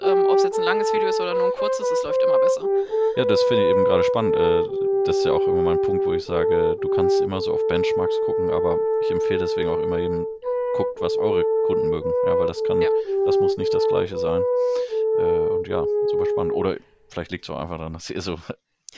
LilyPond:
\new Staff \with { instrumentName = "horn" } { \time 4/4 \tempo 4 = 115 g'4 a'4. b'8 c''8 b'8 | c''4 g'8 a'8 b'2 | a'4 g'2. | a'4 g'4 a'2~ |
a'1 | b'4 a'2 b'4 | a'4 g'4 a'4 b'4~ | b'8 a'4. gis'2 | }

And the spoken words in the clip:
Ähm, Ob es jetzt ein langes Video ist oder nur ein kurzes, es läuft immer besser. Ja, das finde ich eben gerade spannend. Äh, das ist ja auch immer mal ein Punkt, wo ich sage, du kannst immer so auf Benchmarks gucken, aber ich empfehle deswegen auch immer jedem, guckt, was eure Kunden mögen. Ja, weil das kann, ja. das muss nicht das gleiche sein. Äh, und ja, super spannend. Oder vielleicht liegt es auch einfach daran, dass ihr so